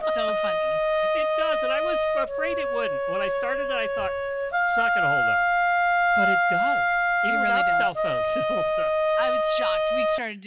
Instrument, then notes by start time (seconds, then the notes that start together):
clarinet
0.00 D#5
2.26 C#5
4.51 F5
7.94 D#5